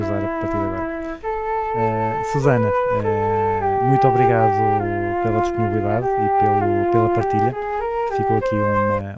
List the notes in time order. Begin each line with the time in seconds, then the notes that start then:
0.00 E4
1.22 A4
2.41 B4
3.03 A4
3.61 G4
4.79 F4
6.00 G4
6.60 F4
7.20 G4
7.52 G#4
7.80 A#4
8.10 G4
8.40 C5